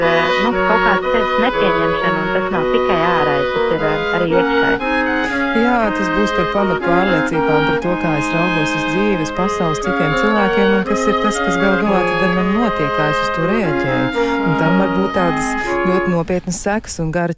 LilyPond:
<<
  \new Staff \with { instrumentName = "oboe" } { \time 4/4 \tempo 4 = 119 dis''4 cis''4 dis''4 cis''4~ | cis''4 dis''2~ dis''8 f''8~ | f''8 fis''4 gis''8 fis''8 f''4 dis''8~ | dis''4. f''4 g''4 gis''8~ |
gis''2~ gis''8 dis''4 f''8~ | f''8 fis''4 dis''4 f''4 gis''8~ | gis''8 dis''2~ dis''8 f''4~ | f''4 dis''2 cis''4 | }
  \new Staff \with { instrumentName = "oboe" } { \time 4/4 b'4 ais'4 b'2 | ais'4 b'2.~ | b'8 ais'4 gis'2 c''8~ | c''4 ais'8 gis'4 ais'4 c''8~ |
c''2.~ c''8 cis''8~ | cis''4. dis''4. cis''16 c''16 cis''8~ | cis''4 c''2 gis'4 | ais'2 gis'2 | }
  \new Staff \with { instrumentName = "clarinet" } { \time 4/4 fis'2. gis'4 | fis'2.~ fis'8 gis'8~ | gis'8 cis'4 dis'4 cis'4 dis'8~ | dis'8 gis'8 fis'8 f'8 dis'8 cis'4 dis'8~ |
dis'2~ dis'8 gis'4.~ | gis'8 ais'4 gis'2~ gis'8~ | gis'2~ gis'8 fis'8 f'8 dis'8 | cis'2 c'4 f'4 | }
  \new Staff \with { instrumentName = "bassoon" } { \time 4/4 b4 fis4 b4 e4 | fis4 b,4 b4 ais8 gis8~ | gis8 ais4 c'4 cis'4 gis8~ | gis4. cis'8 c'8 ais4 gis8~ |
gis2.~ gis8 cis'8 | c'8 ais4 c'4 cis'4 f8~ | f8 gis2~ gis8 cis'8 c'8 | ais8 gis8 fis4 gis4 cis4 | }
>>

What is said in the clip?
uh, nu, kaut kāda sevis nepieņemšana, un tas nav tikai ārēji, tas ir uh, arī iekšēji. Jā, tas būs par pamat pārliecībām par to, kā es raugos uz dzīves, pasaules citiem cilvēkiem un kas ir tas, kas gal galā tad ar mani notiek, kā es uz to reaģēju. Un tam var būt tādas ļoti nopietnas sekas un gara